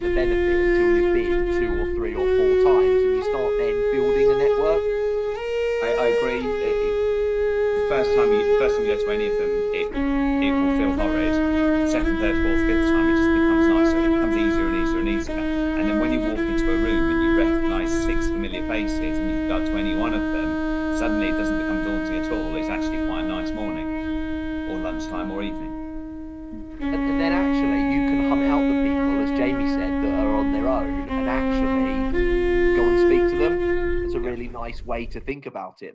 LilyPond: \new Staff \with { instrumentName = "viola" } { \time 4/4 \tempo 4 = 56 f'2 fis'4 gis'4~ | gis'4 ais'4 gis'2~ | gis'4~ gis'16 cis'4 dis'4 e'8.~ | e'2~ e'16 dis'4 e'8.~ |
e'4~ e'16 dis'2~ dis'8.~ | dis'1~ | dis'4 cis'2.~ | cis'4 c'4 f'2 | }